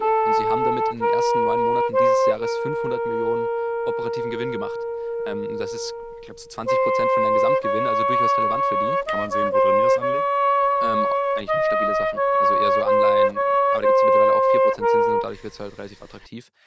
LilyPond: \new Staff \with { instrumentName = "saxophone" } { \time 4/4 \tempo 4 = 126 a'2 ais'2 | c''4 ais'2.~ | ais'1~ | ais'2 c''2 |
cis''2. dis''8 cis''8 | c''4 cis''2. | dis''4. cis''4. c''4 | cis''4 c''2 ais'4 | }